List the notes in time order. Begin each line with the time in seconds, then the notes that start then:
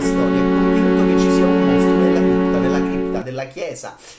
0.00 F#3 A3 C#4 F#4